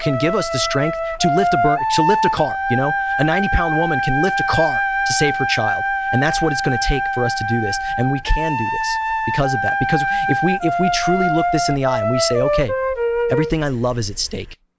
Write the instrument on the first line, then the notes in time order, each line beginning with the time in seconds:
flute
0.00 E5
1.18 F5
1.76 A5
2.36 G5
8.24 A5
9.42 G5
10.59 F5
11.80 E5
12.34 D5
12.67 C5
12.95 A#4